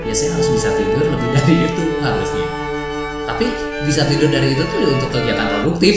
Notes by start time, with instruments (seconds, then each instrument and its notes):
0.00 cello A3, viola C#4, violin A4
1.17 violin E5
1.69 cello D3, viola D4, violin F#5
3.41 cello D4
3.70 violin G5
3.96 cello C#4, viola E4, violin A5
4.53 cello A3, viola A4, violin C#5
5.11 cello D4, violin D5 F5